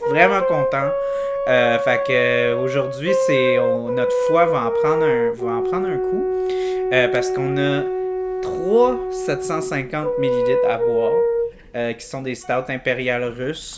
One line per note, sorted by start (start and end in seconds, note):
0.00 0.38 A#4
0.38 0.77 C5
0.79 3.05 C#5
3.05 3.82 C5
3.85 4.62 B4
4.62 5.38 A#4
5.38 10.00 F#4
10.02 10.77 B4
10.77 11.54 A#4